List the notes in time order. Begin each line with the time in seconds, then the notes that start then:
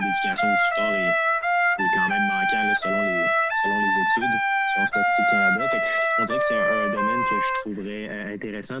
0.00 G5
0.37 F5
0.71 E5
1.41 F5
1.78 A5
2.09 G5
2.81 E5
3.49 A5
4.21 G5
4.92 F5
5.58 E5
6.29 D5
6.96 C5